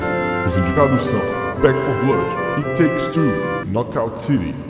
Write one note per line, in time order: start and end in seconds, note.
0.00 0.52 F3
0.00 0.51 A4
0.00 1.03 C5
0.00 0.51 F5
0.51 1.02 C4
0.51 1.29 G4
0.51 1.05 E5
1.02 1.54 G3
1.02 1.56 B4
1.02 1.57 D5
1.31 1.56 F4
1.56 2.08 C3
1.56 2.08 E4
1.56 2.09 G4
1.56 2.35 C5
2.08 2.60 F3
2.08 2.62 F4
2.08 2.34 A4
2.34 2.60 B4
2.34 2.60 D5
2.60 3.15 C3
2.60 3.40 G4
2.60 3.12 C5
2.60 3.12 E5
3.12 3.63 G3
3.12 3.63 B4
3.12 3.63 D5
3.41 3.63 F4